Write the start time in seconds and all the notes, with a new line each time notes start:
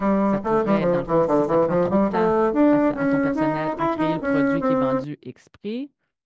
0.00 G3
0.43 A3
0.65 G3
0.80 F3
1.07 E3
1.27 D3
1.47 E3
1.68 F3
1.89 G3
2.11 A3
2.52 D4
2.94 C#4
3.34 D#4
3.78 E4
3.97 D#4
4.21 C#4
4.60 C4